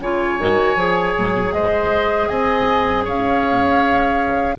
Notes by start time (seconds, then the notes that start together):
0.00 C#3 F4 C#5 G#5
0.38 D#3 F#4
0.75 F3 G#4
1.17 F#3
1.52 G#3 C5 D#5
2.28 C4 D#5 G#5
3.04 C#4 C#5 F5